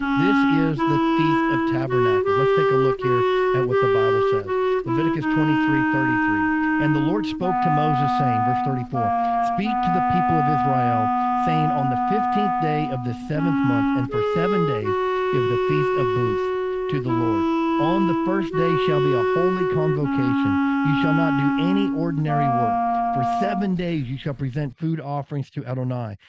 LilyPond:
\new Staff \with { instrumentName = "clarinet" } { \time 4/4 \tempo 4 = 81 cis'4 e'4. fis'8 g'4 | fis'4 g'4 fis'8 e'8 dis'4~ | dis'2 b2 | ais4 b2.~ |
b2 cis'4 gis'4 | fis'2. e'4~ | e'4 fis'2 cis'4~ | cis'2 ais2 | }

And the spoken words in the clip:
This is the Feast of Tabernacles. Let's take a look here at what the Bible says. Leviticus 23 33. And the Lord spoke to Moses, saying, verse 34, Speak to the people of Israel, saying, On the 15th day of the seventh month, and for seven days is the Feast of Booths to the Lord. On the first day shall be a holy convocation. You shall not do any ordinary work. For seven days you shall present food offerings to Adonai.